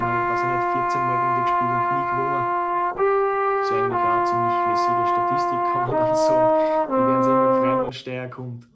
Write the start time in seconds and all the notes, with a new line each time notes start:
0.00 F4
2.97 G4
3.91 F4
5.90 D#4
6.88 C4